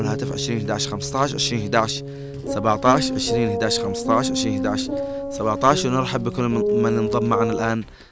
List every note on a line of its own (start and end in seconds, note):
0.00 2.43 C#3
2.46 2.83 C#4
2.83 3.24 C4
3.27 4.04 A#3
4.04 4.85 C4
4.88 5.69 C#4
5.69 6.50 F#3
6.50 7.31 G#3
7.31 7.71 A#3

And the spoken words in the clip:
الهاتف 20 11 15 20 11 17 20 11 15 20 11 17 ونرحب بكل من انضم معنا الآن